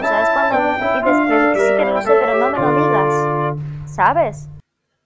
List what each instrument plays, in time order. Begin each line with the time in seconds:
0.00 tuba C#4, trombone E4, horn E5, trumpet A5
0.51 tuba B3, trombone D4, horn D5, trumpet G5
0.78 tuba C#4, trombone E4, horn E5
1.02 tuba D4, trombone F4, trumpet F5
1.29 trombone A4, horn D5
1.53 tuba G3, trombone A#4, trumpet E5
1.78 trombone E4, trumpet F5
1.95 trumpet G5
2.03 tuba A3, trombone A4, horn C#5, trumpet E5
2.31 trombone G4
2.54 tuba D3, trombone F4, horn A4, trumpet D5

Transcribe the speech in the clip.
O sea, es cuando dices que, que sí que lo sé, pero no me lo digas. ¿Sabes?